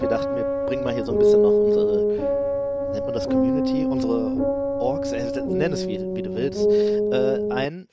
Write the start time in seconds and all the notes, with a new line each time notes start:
0.00 C#4
1.09 G#3
2.18 C#4
3.27 C4
4.38 C#4
5.46 F#3
6.54 G#3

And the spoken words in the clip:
Wir dachten, wir bringen mal hier so ein bisschen noch unsere, nennt man das Community, unsere Orks, äh, nenn es wie, wie du willst, äh, ein.